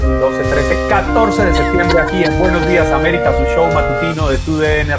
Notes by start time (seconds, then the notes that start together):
0.00 C4 G4 C5 D#5
1.03 D4 F4 A#4 F5
2.05 D#4 G5
2.57 A#4 D#5
3.11 A#3 D5 F5
3.63 G#4